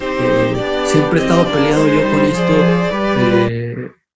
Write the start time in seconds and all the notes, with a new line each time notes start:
0.00 C4 D#4 G4 C5
0.54 D4 D5
0.60 B3
1.16 C4 D#5
1.45 A#3 D4 D5
1.71 G#3 D#4 C5
2.02 G3
2.29 F3 G#4 D5
2.90 G3 G4 B4
3.19 F4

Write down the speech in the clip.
eh, siempre he estado peleado yo con esto eh,